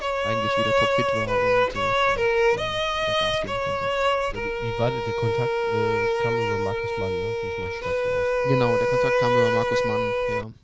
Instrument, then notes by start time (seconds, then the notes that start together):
violin
0.00 C#5
1.26 B4
1.74 C#5
2.16 A#4
2.57 D#5
3.47 C#5
4.34 A#4
7.81 B4